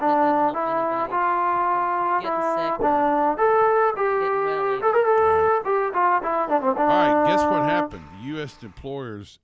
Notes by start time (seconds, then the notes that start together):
0.00 D4
0.53 E4
1.10 F4
2.23 E4
2.81 D4
3.37 A4
3.96 G4
4.81 A4
4.93 A#4
5.05 A4
5.64 G4
5.93 F4
6.22 E4
6.48 D4
6.61 C4
6.77 D4